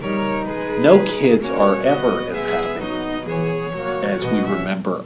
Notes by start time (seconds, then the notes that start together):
0.00 G3 D#4 A#4 C#5
0.44 G#3 G#4 B4
1.39 A#3 C#4 F#4 C#5
1.85 B3 D#5
2.30 G#3 G#4 E5
2.79 F#3 D#4 D#5
3.25 E3 G#4 C#5
3.73 F#3 A#3 F#4
4.20 B2 B3 D#5
4.45 C#4 E5